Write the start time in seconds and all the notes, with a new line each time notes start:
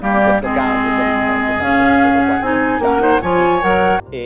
0.00 G3 A#3 G4 D5
0.42 G#3 C4 G#4 D#5
1.60 C#4 F5
2.21 F#5
2.41 C4 D#4 G#5
2.79 A#3 C#4 A#4 F#5
2.99 D#4 C5
3.21 F3 F4 C#5 G#5
3.61 F#3 A#4 F#5